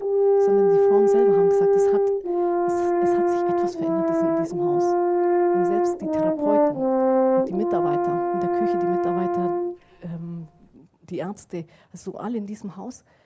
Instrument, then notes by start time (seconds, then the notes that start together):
horn
0.00 G4
2.24 F4
3.74 E4
4.49 F4
6.00 D#4
6.36 D4
6.74 C4
7.51 F4